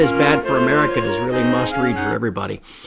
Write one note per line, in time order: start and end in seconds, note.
0.00 0.41 A#3
0.00 0.41 C#4
0.00 0.43 F4
0.00 0.43 A#4
0.41 0.84 A3
0.41 1.29 F4
0.41 0.87 C5
0.41 1.07 C5
0.87 1.30 A#3
0.87 1.29 C#5
1.07 1.29 A#4
1.29 1.73 C4
1.29 1.72 D#4
1.29 2.16 G#4
1.29 1.70 D#5
1.70 1.94 C#4
1.70 2.16 C#4
1.70 1.91 F5
1.94 2.15 D#4
1.94 2.15 F#5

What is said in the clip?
is bad for America is really must read for everybody.